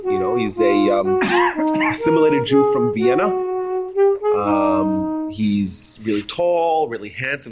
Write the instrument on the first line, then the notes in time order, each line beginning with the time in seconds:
saxophone
0.00 F#4
0.53 F4
1.01 F#4
1.26 F4
1.52 D#4
1.98 A#4
2.47 G#4
2.95 F#4
3.93 G4
4.20 G#4
4.41 D#4